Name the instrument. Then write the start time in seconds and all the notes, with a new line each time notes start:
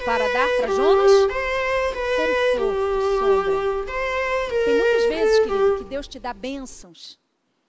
viola
0.00 B4
0.66 G4
1.29 C5
1.94 B4
2.57 G4
3.87 C5
4.50 A#4
5.16 A4
5.48 G4